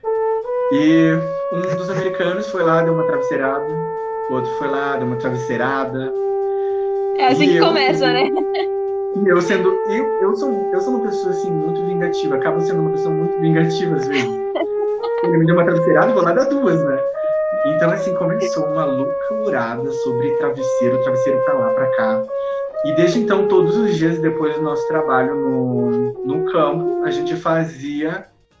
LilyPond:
\new Staff \with { instrumentName = "horn" } { \time 4/4 \tempo 4 = 70 a'8 b'8 cis''2 b'4 | a'2. g'4~ | g'2. a'4 | g'1~ |
g'4 gis'8 ais'8 c''4 cis''4 | dis''4 cis''2 ais'4 | c''2 cis''8 dis''8 gis'4 | ais'2 gis'8 fis'8 f'4 | }